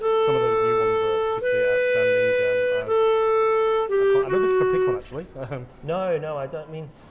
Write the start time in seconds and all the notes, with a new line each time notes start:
0.00 A4
1.41 B4
2.86 A4
3.88 G4
4.26 F#4